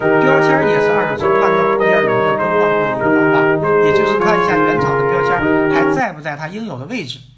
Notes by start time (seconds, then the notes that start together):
0.00 D#3 D#4 G4 A#4
0.58 G#3 G#4 B4
1.20 G3 E4 A#4 C#5
1.79 D#4 D#5
2.07 C#5
2.38 G#3 G#4 C5
3.00 D#3 G4 A#4
3.60 G#3 G#4 C5
3.89 G3
4.19 F3 F4 C#5
4.47 D#3 C5
4.78 C#3 A#4
5.38 D#3 D#4 G4
5.69 C#4